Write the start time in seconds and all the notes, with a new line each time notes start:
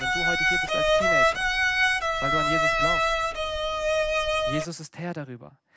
0.00 F#5
0.68 D#5
1.01 E5
1.35 F#5
2.00 E5
3.35 D#5